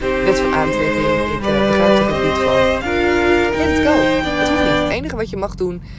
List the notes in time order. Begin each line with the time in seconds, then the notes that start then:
0.00 C4 D#4 G4 C5
0.70 G#3 C5
1.40 G3 G4 B4 D5
2.08 C4 C5 D#5
2.80 D4 F4 A#4 F5
3.51 D#4 G5
3.86 C5
4.23 B3 D4 D5